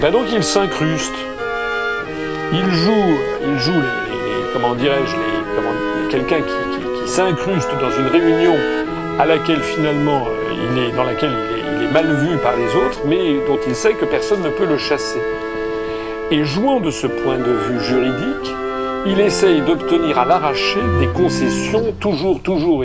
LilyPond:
<<
  \new Staff \with { instrumentName = "oboe" } { \time 4/4 \tempo 4 = 88 dis''2 f''4 dis''4~ | dis''4 fis''4 dis''4 cis''4 | b'4 cis''4 dis''4 e''4 | fis''4 e''2 cis''8 d''8 |
e''4 fis''4 e''8 d''8 cis''4~ | cis''1~ | cis''4 d''8 e''8 f''4 e''4 | f''4 e''4 d''4 c''4 | }
  \new Staff \with { instrumentName = "viola" } { \time 4/4 ais'4 c''4 d''4 ais'4 | b'4 cis''4 b'8 ais'8 gis'4~ | gis'4 fis'2 gis'4 | a'4 gis'4 b'4 a'4~ |
a'2 b'4 a'4~ | a'1~ | a'4 f'8 g'8 gis'8 g'4. | a'4 g'4. f'8 e'4 | }
  \new Staff \with { instrumentName = "cello" } { \time 4/4 g'4. gis'4. g'4 | gis'4 fis'2 e'4 | dis'4 cis'4 b4. e'8~ | e'8 dis'8 e'2.~ |
e'4 d'4 b4 e'4~ | e'1~ | e'4 d'2 c'4~ | c'2 b4 g4 | }
  \new Staff \with { instrumentName = "tuba" } { \time 4/4 dis'8 d'8 c'4 ais4 dis4 | gis4 ais4 b4 e8 fis8 | gis4 ais4 b4 gis8 cis'8 | a8 b8 e4 gis4 a8 b8 |
cis'4 d'4 gis4 a4~ | a1~ | a4 ais4 b4 c'4 | f4 g8 f8 g8 f,8 c4 | }
>>